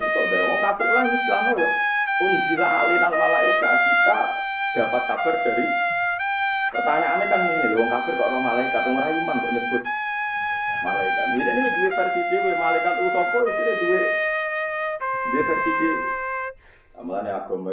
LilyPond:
\new Staff \with { instrumentName = "trumpet" } { \time 4/4 \tempo 4 = 116 dis''4. f''8 g''4 gis''4 | g''4 f''4 dis''4 f''4 | g''2 f''2 | g''4 f''2 g''4~ |
g''2. gis''4~ | gis''4 g''4 gis''4 f''4~ | f''2 dis''2~ | dis''4 c''2. | }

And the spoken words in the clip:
sitok darani wong kafir lah istilahno ya. Unzila alinal malaika kita dapat kabar dari Pertanyaannya kan ini, loh, kafir kok orang malaikat, orang iman kok nyebut malaikat. Jadi ini dua versi dia, malaikat itu sopo, ini dua, dua versi. Nah, Mulanya agama